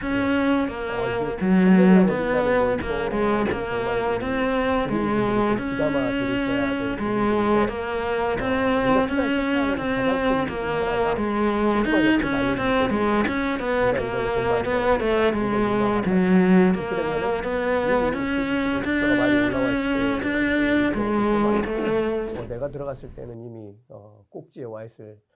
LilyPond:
\new Staff \with { instrumentName = "cello" } { \time 4/4 \tempo 4 = 86 cis'4 ais4 fis4 b4 | ais8 gis8 ais4 c'4 gis4 | cis'2 gis4 ais4 | c'4 cis'4 c'4 ais4 |
gis4 dis'8 cis'8 c'8 gis8 cis'8 b8 | ais4 b8 a8 gis4 fis4 | ais4 b4 cis'4 d'4 | cis'4 d'4 gis4 a4 | }